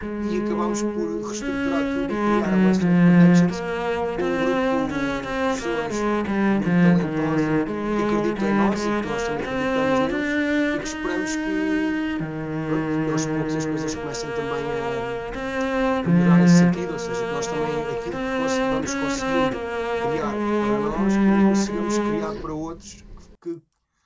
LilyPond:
\new Staff \with { instrumentName = "cello" } { \time 4/4 \tempo 4 = 86 gis2 cis'4 gis8 fis8 | f4 ais4 c'4 cis'8 c'8 | ais8 gis8 g8 f8 dis4 gis4 | g8 gis8 ais8 c'4 d'4 dis'8~ |
dis'4. dis2~ dis8 | ais2 c'4 f4 | ais2 c'4 cis'8 c'8 | ais4 gis4 g4 gis4 | }